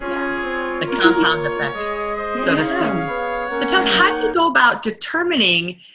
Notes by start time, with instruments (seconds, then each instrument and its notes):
0.00 bassoon C#4, clarinet F4, oboe G#4, flute C#5
0.41 bassoon C4
0.86 bassoon A#3, oboe A#4
1.30 oboe C#5
1.73 bassoon G#3, clarinet G#4, flute D#5
2.17 oboe C5
2.60 bassoon C#4, oboe C#5, flute F5
3.06 bassoon B3
3.45 bassoon A#3, clarinet C#4, flute F#5
3.92 clarinet D#4